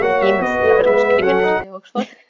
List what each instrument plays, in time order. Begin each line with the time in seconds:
0.00 tuba A#3, trombone F#4, horn C#5, trumpet F#5
0.21 trumpet E5
0.39 tuba B3, horn B4, trumpet D#5
0.62 tuba A3
0.81 tuba G#3, trombone B3, trumpet E5
1.19 tuba F#3, trombone C#4, horn A4, trumpet F#5
1.42 trombone D#4